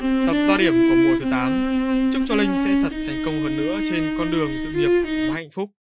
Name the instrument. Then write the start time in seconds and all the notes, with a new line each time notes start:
viola
0.00 C4
0.31 D4
0.59 E4
1.21 C4
2.28 C#4
2.90 D#4
4.74 F4
5.04 D#4